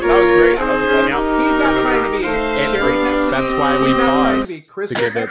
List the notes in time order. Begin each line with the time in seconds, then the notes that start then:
0.00 A#3 F4 A#4 C#5
0.56 C4 D#4 G#4 C5
0.84 C#4
1.10 D#4 G4 A#4
2.21 A3 C5 F5
2.78 B3 D4 G4
3.34 C4 D#5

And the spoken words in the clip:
That was great. Yeah. That was a button. No. He's not moving trying on. to be It- cherry Pepsi. That's why we He's not trying to paused be crystal give it.